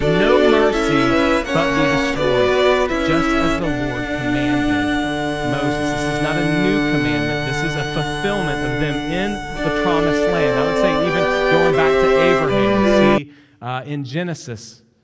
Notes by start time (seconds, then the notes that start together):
0.00 D4 F#4 A4 D5
0.71 C#4 E4 E5
1.09 B4
1.41 A#3 C#4 C#5 F#5
2.15 B3 F#4 B4 D5
2.88 C#4 E4 E5
3.24 A4
3.61 D4 F#5
5.04 D3
9.55 D4 D5
9.63 A4
10.31 C4
11.02 B3 G4 G5
11.72 C4 C5 E5
12.47 G3 B4 D5
12.82 F4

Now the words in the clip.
no mercy but be destroyed, just as the Lord commanded Moses. This is not a new commandment. This is a fulfillment of them in the promised land. I would say, even going back to Abraham, we see uh, in Genesis